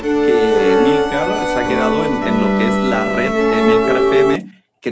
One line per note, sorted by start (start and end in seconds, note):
0.00 3.27 D4
0.00 0.56 D4
0.00 1.10 A4
0.00 2.20 F#5
0.58 1.10 C#4
1.10 1.65 B3
1.10 3.29 B4
1.67 2.21 A3
2.20 3.25 G3
2.20 4.36 E5
3.25 4.34 A3
3.25 4.36 C#4
3.32 3.83 A4
3.83 4.36 G4